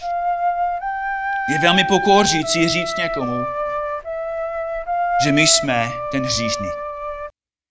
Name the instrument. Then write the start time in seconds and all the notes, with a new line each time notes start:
flute
0.00 F5
0.79 G5
2.42 E5
3.19 D5
4.04 E5
4.85 F5
5.25 E5
5.67 D5